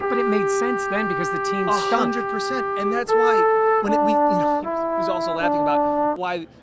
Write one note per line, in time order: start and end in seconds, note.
0.00 3.04 G4
3.08 3.85 A4
3.86 4.63 D4
4.63 5.40 E4
5.40 6.16 D4